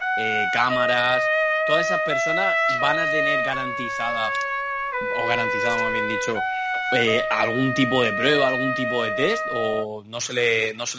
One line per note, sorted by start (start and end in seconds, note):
0.00 0.69 F#5
0.69 2.09 D#5
2.09 2.79 E5
2.79 3.49 D#5
3.51 4.92 C#5
4.92 6.33 B4
6.34 7.04 F#5
7.06 9.85 D#5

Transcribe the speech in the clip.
eh, cámaras, todas esas personas van a tener garantizada, o garantizado más bien dicho, eh, algún tipo de prueba, algún tipo de test, o no se, le, no se